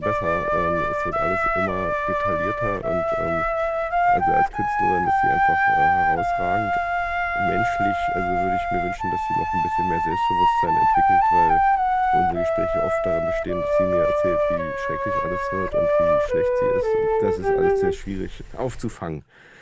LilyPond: \new Staff \with { instrumentName = "flute" } { \time 4/4 \tempo 4 = 107 d''2 e''4 d''4~ | d''4 e''2 f''8 g''8 | gis''4 g''2 f''4~ | f''1 |
a''2 ais''4 a''8 g''8 | a''8 g''8 fis''4 e''2 | d''2 cis''2 | d''4 b'4 a'4 g'4 | }